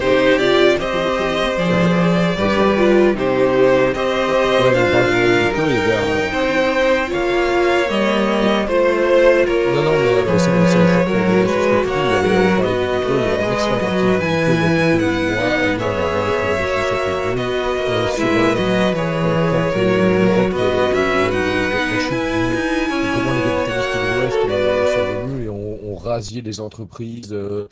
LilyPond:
<<
  \new Staff \with { instrumentName = "violin" } { \time 4/4 \tempo 4 = 76 c''8 d''8 dis''4 d''2 | c''4 dis''4 f''4 g''4~ | g''4 f''4 dis''4 c''4 | cis''2. fis''4 |
dis''2 gis''4 fis''4 | e''2 dis''4 e''8 dis''8 | cis''2 dis''8 e''8 fis''4 | gis''2 fis''8. a'16 d''4 | }
  \new Staff \with { instrumentName = "violin" } { \time 4/4 g'4 c''2 b'4 | g'4 c''4. ais'4. | c''4 cis''2 c''4 | ais'4 b'4 ais'8 b'8 cis''8 ais'8 |
b'1 | cis''2 b'2~ | b'4 ais'4 b'2~ | b'4 cis''2 b'4 | }
  \new Staff \with { instrumentName = "viola" } { \time 4/4 dis'8 f'8 g'4 gis'4 g'8 f'8 | dis'4 g'4 f'4 dis'4~ | dis'4 f'4 ais4 f'4~ | f'8 fis'8 gis'4 fis'2~ |
fis'4 gis'8 fis'8 e'4. dis'8 | gis'4 fis'2 e'8 fis'8 | gis'4 fis'2~ fis'8 dis'8 | e'2 fis'2 | }
  \new Staff \with { instrumentName = "cello" } { \time 4/4 c4 c'4 f4 g4 | c4 c'4 d'4 dis'4 | c'4 ais4 g4 a4 | ais4 f4 fis8 gis8 ais8 fis8 |
b8 a8 gis8 fis8 e4 b4~ | b4 ais4 b8 ais8 gis8 fis8 | e4 fis4 b8 cis'8 dis'8 b8 | e'8 dis'8 cis'8 b8 ais4 b4 | }
>>